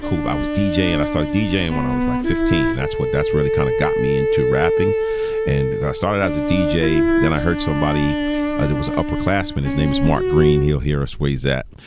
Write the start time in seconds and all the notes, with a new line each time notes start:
0.00 D4
1.69 B3
2.24 E4
2.78 A4
6.21 D4
6.81 E4
7.33 D4
9.63 C#4
10.16 F#4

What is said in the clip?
cool. I was DJing. I started DJing when I was like 15. That's what that's really kind of got me into rapping. And I started as a DJ. Then I heard somebody. Uh, there was an upperclassman. His name is Mark Green. He'll hear us where he's at,